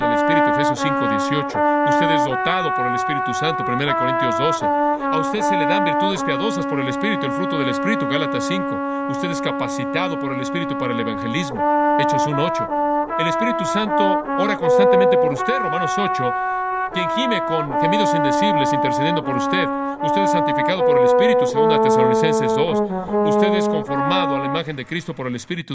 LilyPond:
\new Staff \with { instrumentName = "trombone" } { \time 4/4 \tempo 4 = 78 d'4 cis'4 d'4 fis'4~ | fis'4 e'4 d'8 cis'8 d'4 | cis'1~ | cis'2. d'4 |
e'8 d'8 e'4 d'8 cis'8 b4 | fis'2 e'4 d'4~ | d'4 cis'4 d'4 b4 | a4. gis16 fis16 gis4 cis'4 | }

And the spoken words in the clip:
del Espíritu, Efesios 5, 18. Usted es dotado por el Espíritu Santo, 1 Corintios 12. A usted se le dan virtudes piadosas por el Espíritu, el fruto del Espíritu, Gálatas 5. Usted es capacitado por el Espíritu para el evangelismo, Hechos 1, 8. El Espíritu Santo ora constantemente por usted, Romanos 8, quien gime con gemidos indecibles intercediendo por usted. Usted es santificado por el Espíritu, segunda Tesalonicenses 2. Usted es conformado a la imagen de Cristo por el Espíritu